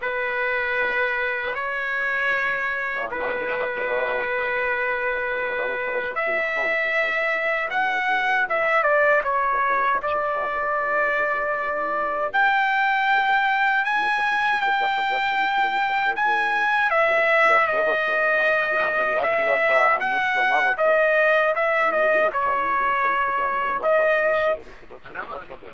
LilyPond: \new Staff \with { instrumentName = "trumpet" } { \time 4/4 \tempo 4 = 78 b'2 cis''2 | b'1 | e''2 fis''4 e''8 d''8 | cis''4 d''2. |
g''2 gis''4 g''4~ | g''4 gis''4 e''4 dis''4~ | dis''4 e''4 fis''4 dis''4 | e''8 dis''8 cis''2 dis''4 | }